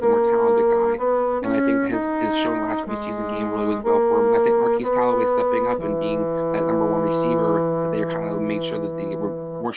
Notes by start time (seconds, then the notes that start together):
0.00 A#3
0.97 B3
1.41 C#4
1.91 D#4
2.86 G#3
3.83 A#3
4.82 B3
5.78 E3